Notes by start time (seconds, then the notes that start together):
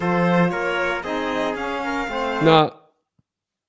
0.00 F3 F4 A4 C5
0.50 A#3 A#4 C#5
1.02 C4 D#4 G#4 D#5
1.54 C#4 F5
1.84 A#4
2.06 A3 C4 C5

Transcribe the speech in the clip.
那，